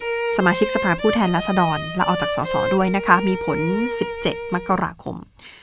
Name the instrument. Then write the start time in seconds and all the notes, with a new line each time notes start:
violin
0.00 A#4
0.38 C5
0.99 D5
1.19 D#5
2.00 D5
2.44 C5
2.79 A#4